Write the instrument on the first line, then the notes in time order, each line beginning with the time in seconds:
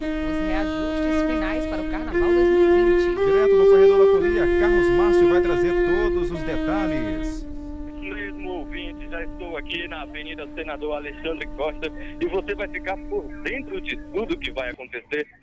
viola
0.00 D#4
2.11 F4
3.16 G4
4.21 F4
6.33 D#4
7.38 D4